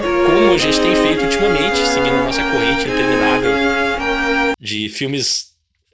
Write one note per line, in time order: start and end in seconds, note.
0.00 0.59 F4
0.00 0.60 A#4
0.00 0.57 C#5
0.06 0.59 A#3
0.58 1.15 C4
0.58 1.18 D#4
0.58 2.30 G#4
0.58 1.15 D#5
1.15 1.71 C#4
1.15 2.86 C#4
1.15 2.29 F5
1.71 2.27 B3
2.27 2.84 A#3
2.27 2.85 A#4
2.27 2.86 G5
2.85 3.43 C4
2.85 3.43 D#4
2.85 3.98 G#4
2.85 3.42 G#5
3.42 3.98 C#4
3.42 4.54 C#4
3.42 3.99 F5
3.98 4.54 A#3
3.98 4.54 A#4
3.98 4.54 G5